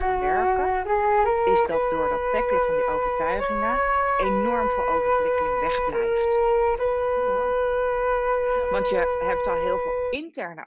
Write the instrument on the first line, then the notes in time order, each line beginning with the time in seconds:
flute
0.00 F#4
0.85 G#4
1.24 A#4
1.70 B4
3.39 C#5
4.23 B4
5.92 A#4
6.78 B4